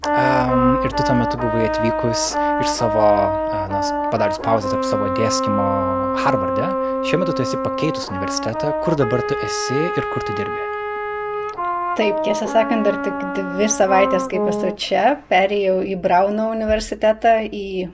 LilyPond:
\new Staff \with { instrumentName = "trombone" } { \time 4/4 \tempo 4 = 130 d'4 c'4 d'4 dis'4~ | dis'4 d'4 dis'2 | d'4 dis'8 cis'8 c'2~ | c'1~ |
c'4. cis'4 dis'4 gis'8~ | gis'1~ | gis'4 f'4 dis'4 cis'4~ | cis'2 c'4 gis4 | }